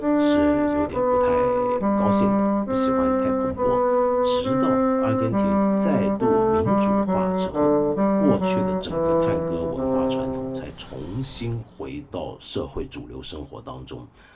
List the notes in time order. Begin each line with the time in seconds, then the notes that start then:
0.00 D4
0.93 B3
1.80 G3
2.65 C4
3.56 B3
4.42 C4
5.31 G3
6.19 A3
6.64 G3
7.05 F#3
7.52 D3
7.95 G3
8.38 F#3
8.89 E3
9.75 C3